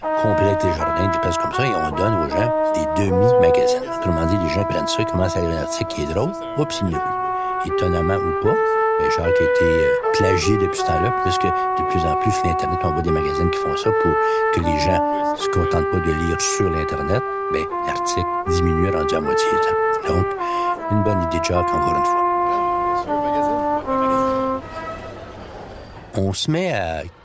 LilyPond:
\new Staff \with { instrumentName = "trombone" } { \time 4/4 \tempo 4 = 78 dis'4 e'4 fis'8 e'8 dis'4 | b4 e'2.~ | e'4 fis'4 g'4 a'4 | b'4 a'8 g'8 fis'2~ |
fis'4 g'4 a'4 d'4 | g'2. f'4 | g'4 a'4 g'8 f'8 e'4 | f'2 d'4 c'4 | }